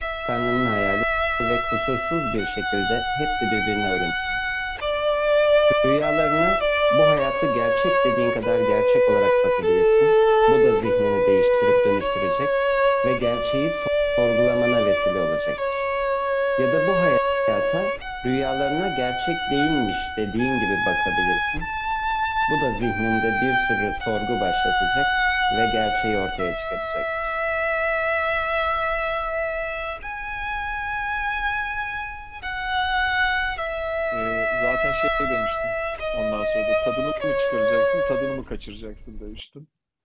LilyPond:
\new Staff \with { instrumentName = "violin" } { \time 4/4 \tempo 4 = 50 e''2 fis''2 | d''4 e''8 d''8 cis''4 b'4 | a'4 b'4 cis''4 d''4~ | d''4 cis''2 fis''4~ |
fis''4 gis''4 a''4 g''4 | fis''2 e''2~ | e''4 gis''2 fis''4 | e''2 dis''4 cis''4 | }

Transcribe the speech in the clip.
Tanrı'nın hayali ve kusursuz bir şekilde hepsi birbirine örüntülü. Rüyalarına bu hayatı gerçek dediğin kadar gerçek olarak bakabilirsin. Bu da zihnini değiştirip dönüştürecek ve gerçeği sorgulamana vesile olacaktır. Ya da bu hayata rüyalarına gerçek değilmiş dediğin gibi bakabilirsin. Bu da zihninde bir sürü sorgu başlatacak ve gerçeği ortaya çıkaracaktır. Ee, zaten şey demiştim. Ondan sonra da tadını mı çıkaracaksın, tadını mı kaçıracaksın demiştim.